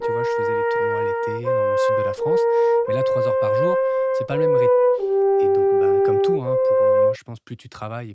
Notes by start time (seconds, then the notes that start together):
0.00 A#4
1.43 C5
2.18 A#4
2.85 C5
4.30 B4
4.98 G4
6.44 C5